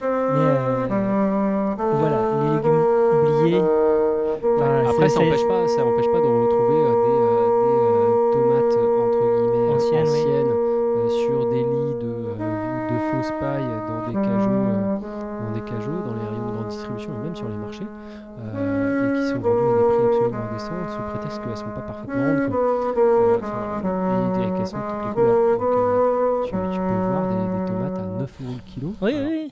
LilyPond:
\new Staff \with { instrumentName = "bassoon" } { \time 4/4 \tempo 4 = 68 c'4 g4 a4 ais4 | dis4 ais2.~ | ais1~ | ais2 dis'2 |
g4 gis2.~ | gis4 cis'4 ais4 gis4~ | gis4 cis'8 b8 ais8 gis8 fis4 | gis8 ais8 b4 fis2 | }